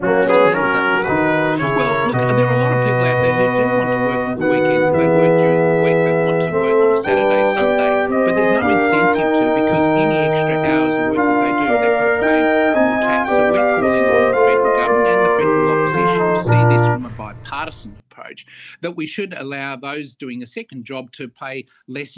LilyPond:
<<
  \new Staff \with { instrumentName = "trumpet" } { \time 4/4 \tempo 4 = 113 fis'8 gis'8 ais'4 b'4 cis''4 | dis''1~ | dis''16 fis''4 e''2~ e''8.~ | e''4~ e''16 g''2 dis''8.~ |
dis''16 f''4 g''2~ g''8.~ | g''4 f''2 g''4 | gis''4 g''8 f''8 dis''4 f''8 dis''8 | d''4 c''2 ais'4 | }
  \new Staff \with { instrumentName = "horn" } { \time 4/4 cis'4 fis'2 gis'8 ais'8 | b'1~ | b'16 fis'4 gis'2~ gis'8.~ | gis'16 a'4 b'4 d''4 c''8.~ |
c''16 ais'2.~ ais'8.~ | ais'2 d''4 dis''4~ | dis''4 d''4 c''2 | ais'2 a'4 f'4 | }
  \new Staff \with { instrumentName = "trombone" } { \time 4/4 ais8 b8 cis'4 dis'4 e'4 | fis'1~ | fis'16 b2.~ b8.~ | b16 c'4 d'4 g'4. gis'16~ |
gis'16 g'8 f'8 dis'2~ dis'8.~ | dis'4 f'4 ais'2 | dis'8 f'8 g'2 f'4~ | f'4 g'4 f'8 dis'8 d'4 | }
  \new Staff \with { instrumentName = "tuba" } { \time 4/4 fis2 dis4 cis4 | b,2 b2~ | b16 dis4 e2~ e8.~ | e16 a4 g4 b4 c'8.~ |
c'16 d'4 dis'4 dis4.~ dis16 | dis'4 d'4 ais4 dis'4 | c'4 b4 c'8 ais8 a4 | ais4 dis4 f4 ais,4 | }
>>